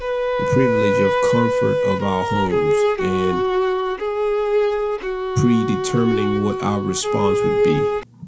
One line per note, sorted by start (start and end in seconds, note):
0.00 2.00 B4
2.00 2.50 A#4
2.50 2.98 G#4
2.98 3.98 F#4
3.99 4.99 G#4
5.02 7.02 F#4
7.02 8.02 G#4